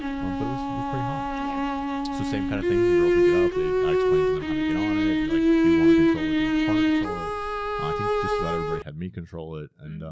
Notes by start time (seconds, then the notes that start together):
0.00 C#4
2.62 F4
3.51 F#4
4.41 D#4
5.29 E4
6.16 D#4
7.04 G#4